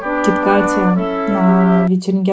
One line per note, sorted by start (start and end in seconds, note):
0.00 0.91 B3
0.00 0.94 D4
0.00 0.45 G4
0.00 0.96 D5
0.45 0.92 F#4
0.91 1.85 C#4
0.91 1.88 E4
0.91 1.41 A4
0.91 1.88 E5
1.44 1.88 G4